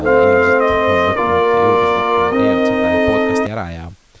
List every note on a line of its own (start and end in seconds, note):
0.00 1.15 A3
0.00 1.16 C4
0.00 1.15 C5
0.00 0.60 F5
0.60 1.16 D#5
1.15 2.30 A#3
1.15 2.31 F4
1.15 2.88 A#4
1.15 2.31 D5
2.30 3.45 C4
2.30 3.47 D#4
2.30 3.47 D#5
2.90 3.47 A4